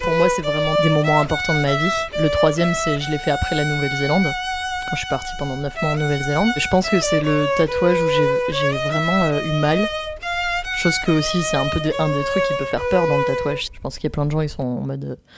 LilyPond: \new Staff \with { instrumentName = "violin" } { \time 4/4 \tempo 4 = 141 b'4 d''4. e''8 fis''4 | e''4 d''4 e''4 fis''4~ | fis''1~ | fis''4. e''8 fis''2 |
e''8 d''8 cis''4 b'2 | cis''8 dis''8 e''4 dis''2 | f''4 fis''4 dis''2 | cis''2 b'2 | }